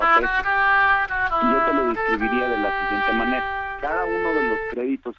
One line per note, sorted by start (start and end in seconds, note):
0.00 0.21 E4
0.21 0.43 F#4
0.43 1.08 G4
1.08 1.29 F#4
1.29 1.94 E4
1.95 2.16 A4
2.19 3.89 G4
3.89 4.74 A4